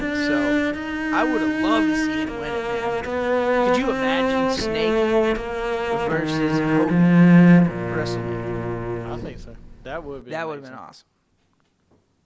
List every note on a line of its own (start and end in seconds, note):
0.00 0.74 D4
0.74 2.27 D#4
2.27 3.04 A#3
3.04 3.80 B3
3.80 4.57 C4
4.59 5.36 A3
5.36 6.11 A#3
6.11 6.88 D#3
6.90 7.66 F3
7.67 9.21 A#2